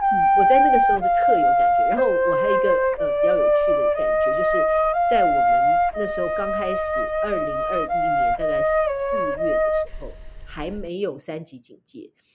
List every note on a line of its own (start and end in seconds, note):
0.00 0.98 G5
1.00 1.97 F5
1.97 2.95 C5
2.96 3.94 D5
3.94 4.93 D#5
4.93 5.91 F5
5.92 7.88 D#5
7.88 8.37 F5
8.37 8.87 D#5
8.87 9.36 C#5
9.36 9.85 D#5